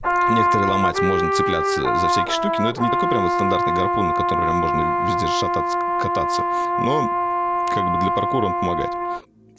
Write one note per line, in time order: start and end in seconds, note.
0.04 0.94 F4
0.94 1.84 G4
1.84 2.28 F4
2.28 2.74 E4
2.79 9.21 F4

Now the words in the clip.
Некоторые ломать, можно цепляться за всякие штуки, но это не такой прям вот стандартный гарпун, на котором прям можно везде шататься, кататься. Но как бы для паркура он помогает.